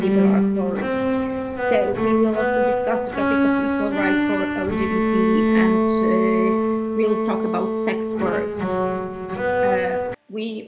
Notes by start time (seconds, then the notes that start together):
0.00 G3
0.81 C4
1.57 B3
1.97 A3
2.34 B3
3.13 C#4
3.91 D4
4.70 A3
8.22 G#3
8.60 F#3
9.36 B3